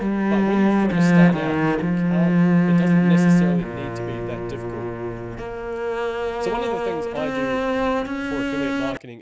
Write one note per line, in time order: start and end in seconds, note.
0.00 0.90 G3
0.91 1.33 F3
1.33 1.77 D#3
1.81 3.60 F3
3.61 5.37 A#2
5.37 7.16 A#3
7.16 8.06 C4
8.06 8.95 C#4